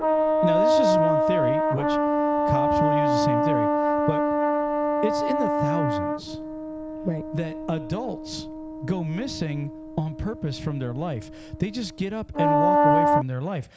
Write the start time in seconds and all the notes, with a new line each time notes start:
0.00 D#4
1.80 D4
6.20 D#4
12.35 D4